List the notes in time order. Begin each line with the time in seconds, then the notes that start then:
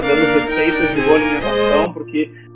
0.00 A#3 D4 A#4 F5
0.46 D#4 G5
0.72 D4
0.94 C4 G#4 G#5
1.17 A#3 A#4
1.40 G#3 G#4 C5 D#5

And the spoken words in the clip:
dando receitas de boa alimentação, porque